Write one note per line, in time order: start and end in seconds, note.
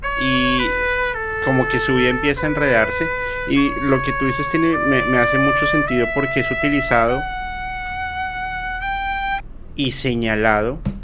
0.03 0.58 C#5
0.58 1.14 B4
1.14 2.32 A4
2.36 3.53 B4
3.55 4.72 C#5
4.72 5.87 D5
5.87 7.04 E5
7.07 8.81 F#5
8.81 9.40 G5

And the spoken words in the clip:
Y como que su vida empieza a enredarse. Y lo que tú dices tiene me, me, hace mucho sentido porque es utilizado y señalado